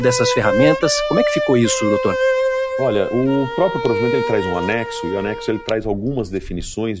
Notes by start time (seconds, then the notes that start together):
0.00 B4
0.41 C5
0.81 D5
1.63 C5
3.25 A#4